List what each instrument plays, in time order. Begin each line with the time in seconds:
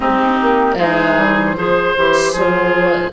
0.00 bassoon C4, clarinet C4, oboe D#4, flute G4
0.41 bassoon A#3
0.77 bassoon G#3, clarinet D#4, oboe G#4, flute C5
1.16 bassoon G3
1.55 bassoon F3, clarinet G#4, oboe C5
1.96 bassoon E3, clarinet G4
2.32 bassoon F3, clarinet F4, oboe G#4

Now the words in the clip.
Mm. Ehm, så